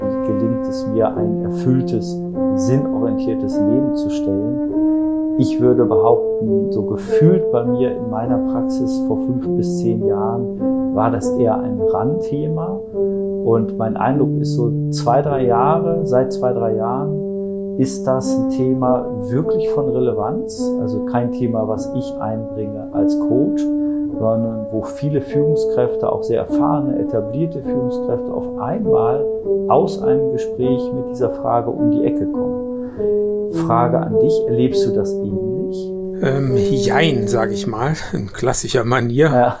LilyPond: \new Staff \with { instrumentName = "tuba" } { \time 4/4 \tempo 4 = 51 c'4 f4 c'4 d'4 | dis'4 a8 g8 a8 b8 c'4 | f8 g8 c'8 b8 a4 g4 | d4 g2~ g8 c'8 |
b8 a4 b4 cis'4 d'8~ | d'8 cis'4 a4 d'8 cis'8 b8~ | b8 a8 g8 a8 b8 cis'8 d'8 b8 | gis8 e8 a8 g8 fis4 g4 | }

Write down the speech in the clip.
Wie gelingt es mir, ein erfülltes, sinnorientiertes Leben zu stellen? Ich würde behaupten, so gefühlt bei mir in meiner Praxis vor fünf bis zehn Jahren war das eher ein Randthema. Und mein Eindruck ist so zwei, drei Jahre, seit zwei, drei Jahren ist das ein Thema wirklich von Relevanz? Also kein Thema, was ich einbringe als Coach, sondern wo viele Führungskräfte, auch sehr erfahrene, etablierte Führungskräfte auf einmal aus einem Gespräch mit dieser Frage um die Ecke kommen. Frage an dich, erlebst du das ähnlich? Ähm, jein, sage ich mal, in klassischer Manier.